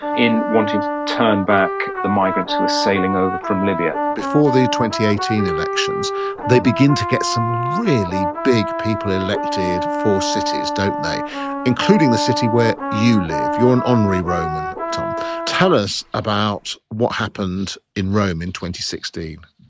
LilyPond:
\new Staff \with { instrumentName = "trombone" } { \time 4/4 \tempo 4 = 122 d'2. g'4 | fis'8 e'8 d'4 fis'4 e'4 | d'8 cis'8 d'4 e'8 fis'8 g'4~ | g'4 d'8 e'8 f'2 |
e'8 d'8 e'2 d'4~ | d'2. cis'4 | d'2 cis'4 d'4 | e'4 fis'4 e'2 | }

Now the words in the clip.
in wanting to turn back the migrants who were sailing over from Libya. Before the 2018 elections, they begin to get some really big people elected for cities, don't they? Including the city where you live. You're an honorary Roman, Tom. Tell us about what happened in Rome in 2016.